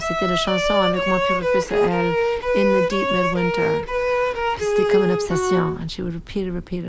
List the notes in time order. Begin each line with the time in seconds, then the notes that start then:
0.00 E5
0.46 D5
0.94 C#5
1.41 B4
1.70 G#4
1.91 A#4
2.41 B4
2.90 C#5
3.35 A#4
3.87 B4
4.34 A#4
4.59 G#4
5.28 F#4